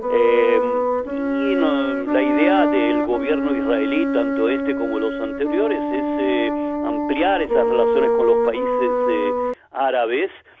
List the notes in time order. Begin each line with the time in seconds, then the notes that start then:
0.00 B3
1.04 C#4
2.05 D4
3.10 C#4
5.42 D4
7.48 A#3
8.52 B3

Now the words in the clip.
Eh, idea del gobierno israelí, tanto este como los anteriores, es eh, ampliar esas relaciones con los países eh, árabes,